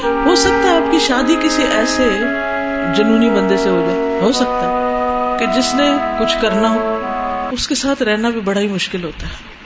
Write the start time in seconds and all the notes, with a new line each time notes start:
0.00 A#3 C#4 G4 A#4
0.55 G#4
1.08 C4 D#4 G#4 D#5
2.17 C#4 E5
3.24 A#3 F#4
4.30 B3 D#5
5.38 G#3 E4 E5
6.45 A3 C#5
6.99 G#3 B3